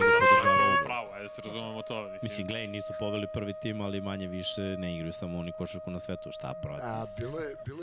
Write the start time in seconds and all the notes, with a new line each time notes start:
0.00 A#4
0.20 C5
0.43 C#5
0.85 D#5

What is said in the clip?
I da zato što je podržavaju. bre. pravo, ajde da se razumemo to. Mislim, Mislim, gledaj, nisu poveli prvi tim, ali manje više ne igraju samo oni košarku na svetu. Šta, A, prvaci? bilo je, bilo